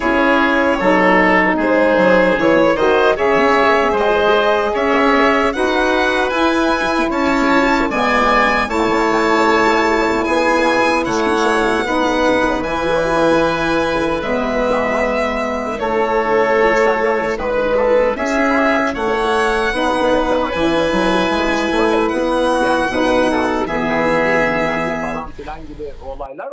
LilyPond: <<
  \new Staff \with { instrumentName = "violin" } { \time 4/4 \tempo 4 = 76 cis''2 c''4 cis''8 dis''8 | e''4 dis''4 e''4 fis''4 | gis''4 a''4 gis''4 a''4~ | a''4 gis''4 fis''2 |
gis''2 e''2 | cis''2 b'4 e''4 | fis''2 gis''2 | fis''2 e''2 | }
  \new Staff \with { instrumentName = "oboe" } { \time 4/4 gis'4 a'4 gis'4. c''8 | cis''4 c''4 cis''4 b'4~ | b'4 cis''4 d''4 cis''4~ | cis''4 gis'4 cis''4 b'4~ |
b'1 | a'2 b'8 a'8 gis'4 | cis''4 b'2.~ | b'8 fis'8 b'8 a'8 gis'2 | }
  \new Staff \with { instrumentName = "saxophone" } { \time 4/4 e'4 dis'2 e'8 fis'8 | gis'2. fis'4 | e'2 b4 e'4~ | e'2. dis'4 |
e'2 b2 | e'1~ | e'4 dis'4 e'2~ | e'4 dis'4 b2 | }
  \new Staff \with { instrumentName = "bassoon" } { \time 4/4 cis'4 fis4 gis8 fis8 e8 dis8 | cis4 gis4 cis'4 dis'4 | e'4 cis'4 gis4 a4~ | a4 b4 a4 b4 |
e2 gis2 | a2 gis4 cis'4 | a4 b4 e8 fis8 gis8 a8 | b4 b,4 e2 | }
>>